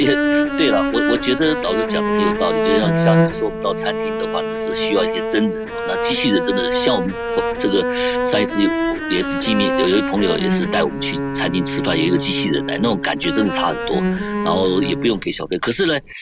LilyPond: \new Staff \with { instrumentName = "cello" } { \time 4/4 \tempo 4 = 127 d'4 cis'4 d'8 cis'8 b8 a8 | gis4 a4 e4 a4~ | a1 | ais4 b2 ais4 |
b2 e'4 dis'8 cis'8 | c'4 cis'8 a8 fis8 gis8 cis4~ | cis1 | cis'8 c'8 ais8 fis8 gis4 cis4 | }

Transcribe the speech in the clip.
也对了，我我觉得老师讲的很有道理。就像像有时候我们到餐厅的话，那是需要一些真人哦。那机器人真的像我们这个上一次也是见面，有一位朋友也是带我们去餐厅吃饭，有一个机器人来，那种感觉真的差很多。然后也不用给小费。可是呢，